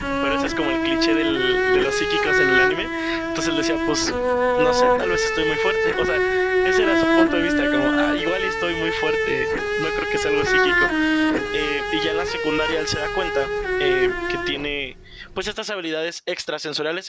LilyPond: \new Staff \with { instrumentName = "cello" } { \time 4/4 \tempo 4 = 132 cis'4 e'2 fis'4 | gis'4 fis'4 e'2~ | e'4 b2 a'4~ | a'4 fis'2 e'4 |
d'2 a'2~ | a'4 gis'2 fis'8 f'8 | dis'4 gis'2 ais'4 | gis'2 fis'4 f'4 | }